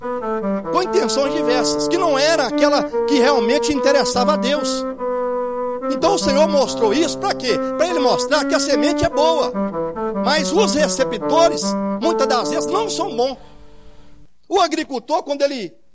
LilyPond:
\new Staff \with { instrumentName = "bassoon" } { \time 4/4 \tempo 4 = 145 b8 a8 g8 e8 a4 d4~ | d2 d'4 ais4~ | ais4 b4 g4 c'4 | b2 c'8 e8 g4 |
c2 c'4 b4 | cis'4 d'4 b4 g8 e8 | a8 g8 fis8 g8 fis8 e8 d4 | g4 a4 d2 | }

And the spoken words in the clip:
com intenções diversas, que não era aquela que realmente interessava a Deus. Então o Senhor mostrou isso para quê? Para ele mostrar que a semente é boa, mas os receptores, muitas das vezes, não são bons. O agricultor, quando ele